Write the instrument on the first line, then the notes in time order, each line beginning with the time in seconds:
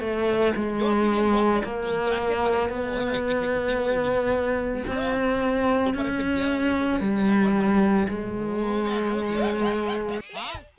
cello
0.00 A3
0.56 G#3
1.63 A#3
2.69 B3
4.87 C4
5.94 C#4
7.00 G3
8.08 G#3